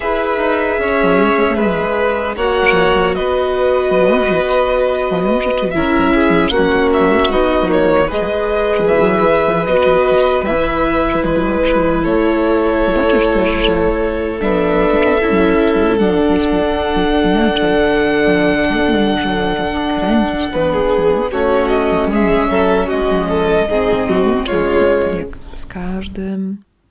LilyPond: <<
  \new Staff \with { instrumentName = "violin" } { \time 4/4 \tempo 4 = 76 e''2. fis''4 | dis''2.~ dis''16 e''8.~ | e''16 fis''8 e''8 dis''8 cis''8 dis''4 e''8.~ | e''16 dis''4 e''4 b'4 cis''8.~ |
cis''2~ cis''16 e''4.~ e''16~ | e''16 fis''2.~ fis''8.~ | fis''2. cis''8 dis''8 | e''4 dis''2 cis''4 | }
  \new Staff \with { instrumentName = "violin" } { \time 4/4 b'4 cis''4 b'4 cis''4 | b'2.~ b'16 ais'8 gis'16~ | gis'16 fis'2 b'4.~ b'16~ | b'2.~ b'16 a'8.~ |
a'1~ | a'1~ | a'2 b'16 gis'8. fis'4 | gis'8 a'8 fis'8 a'8 gis'8 fis'8 f'4 | }
  \new Staff \with { instrumentName = "viola" } { \time 4/4 gis'2. fis'4~ | fis'2.~ fis'16 e'8.~ | e'16 cis'4 dis'4 gis'4.~ gis'16~ | gis'16 fis'4 e'2~ e'8.~ |
e'2~ e'16 d'4 e'8.~ | e'16 d'2.~ d'8.~ | d'2. cis'4~ | cis'2 c'4 gis4 | }
  \new Staff \with { instrumentName = "bassoon" } { \time 4/4 e'8 dis'8 cis'4 gis4 ais4 | b2.~ b16 cis'8.~ | cis'16 ais4 b8 ais8 gis4 e8.~ | e16 b4 e4 gis4 a8.~ |
a2~ a16 b4 cis'8.~ | cis'16 d'2 d4.~ d16~ | d4 d'4 b4 a4 | gis8 fis8 gis4 gis,4 cis4 | }
>>